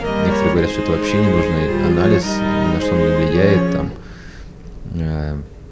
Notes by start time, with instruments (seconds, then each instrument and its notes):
0.00 cello G3, viola A#3, violin A#4 D#5
0.29 violin C#5
0.55 cello G#3, viola D#4, violin G#4 C5
1.67 cello G3, viola F4
1.95 cello F3, violin C#5
2.21 cello G3, viola D#4, violin A#4 D#5
2.77 cello G#3, violin G#4 C5
3.33 cello F3, viola C#4, violin C#5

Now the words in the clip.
Некоторые говорят, что это вообще не нужный анализ, ни на что он не влияет. Там. Э,